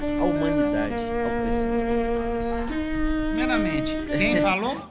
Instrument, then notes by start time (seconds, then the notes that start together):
viola
0.00 D4
0.89 A#3
2.70 D#4
4.07 D4